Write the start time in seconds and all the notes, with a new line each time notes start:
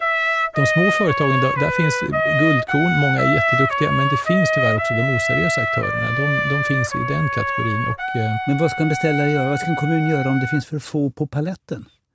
0.00 E5
0.54 D#5
1.07 C#5
1.56 B4
2.12 D#5
2.67 F#5
3.17 E5
3.70 C#5
4.25 D#5
4.77 E5
5.82 D5
6.90 C#5
7.98 F#5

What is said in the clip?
de små företagen, där finns guldkorn, många är jätteduktiga, men det finns tyvärr också de oseriösa aktörerna. De, de finns i den kategorin. Och, eh, men vad ska en beställare göra? Vad ska en kommun göra om det finns för få på paletten?